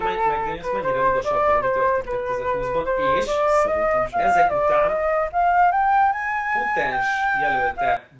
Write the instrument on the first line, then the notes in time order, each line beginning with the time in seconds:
flute
0.00 A4
0.62 B4
0.82 C5
1.24 D5
1.61 C5
2.05 B4
2.85 C5
3.26 D5
3.67 D#5
4.12 F5
4.49 D5
4.88 D#5
5.32 F5
5.71 G5
6.12 G#5
6.91 G5
7.76 F5